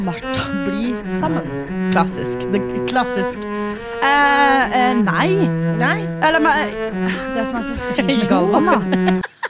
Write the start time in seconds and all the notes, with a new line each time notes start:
0.03 A#3
0.22 C4
0.40 C#4
0.86 G#3
1.04 F#3
1.25 E3
1.46 C#3
1.68 F#3
2.11 B2
2.92 B3
3.35 G#3
3.76 A#3
4.20 B3
4.64 G#3
5.04 E3
6.31 A3
6.53 G#3
6.72 A3
6.92 F#3
7.14 C4
7.57 C#4
7.78 B3
7.98 A#3
8.40 G#3
8.81 F#3